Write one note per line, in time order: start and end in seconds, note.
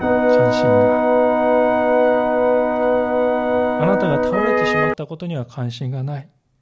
0.00 4.94 B3
0.00 4.34 D#4
0.00 4.94 B4
0.00 4.31 F#5
4.31 4.94 G#4
4.31 4.93 D#5